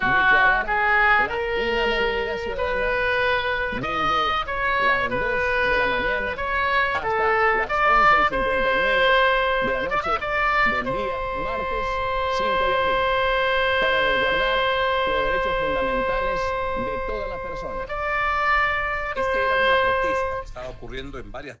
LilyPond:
\new Staff \with { instrumentName = "oboe" } { \time 4/4 \tempo 4 = 94 fis'4 gis'4 ais'2 | b'2 dis''4 cis''4 | b'2 cis''4 a'4 | d''4 c''2~ c''8 d''16 e''16 |
d''4 c''2.~ | c''1~ | c''1 | d''2 c''2 | }